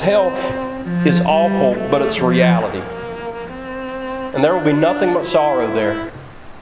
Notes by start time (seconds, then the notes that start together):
0.00 C4
0.85 F3
1.28 G3
1.76 A3
2.17 F3
2.62 A#3
3.48 C4
4.33 D4
5.21 E4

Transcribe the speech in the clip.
Hell is awful, but it's reality. And there will be nothing but sorrow there.